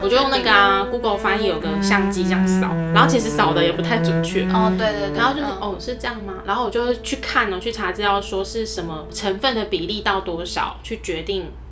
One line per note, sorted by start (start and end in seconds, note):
0.00 1.06 B3
1.06 1.60 A3
1.63 2.14 G3
2.14 2.67 F#3
2.67 3.18 E3
3.18 3.72 D3
3.75 4.29 E3
4.29 4.82 F#3
4.84 5.36 D3
5.36 10.69 A3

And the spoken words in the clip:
我就用那个啊，Google 翻译有个相机这样扫，然后其实扫的也不太准确。哦，对对对。然后就是、嗯、哦，是这样吗？然后我就去看了，去查资料，说是什么成分的比例到多少，去决定。